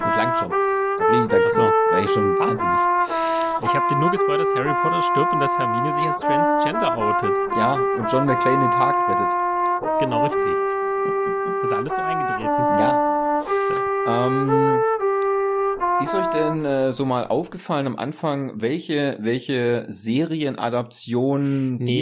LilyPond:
\new Staff \with { instrumentName = "trombone" } { \time 4/4 \tempo 4 = 116 e'4 g'4 a'8 ais'8 a'4 | g'4 f'4 e'4 f'4 | g'4 f'2. | d'4 e'8 f'8 g'8 f'8 g'8 e'8 |
f'2. dis'8 d'8 | g'2. fis'4 | d'2 g'2 | a'4 g'4. f'8 e'4 | }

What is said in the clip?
das langt schon. Da kriege ich, da, Ach so. da ich schon wahnsinnig. Ich habe dir nur gespoilert, dass Harry Potter stirbt und dass Hermine sich als Transgender outet. Ja, und John McClane den Tag rettet. Genau richtig. Das ist alles so eingetreten. Ja. Ähm, ist euch denn äh, so mal aufgefallen am Anfang, welche, welche Serienadaption Nee.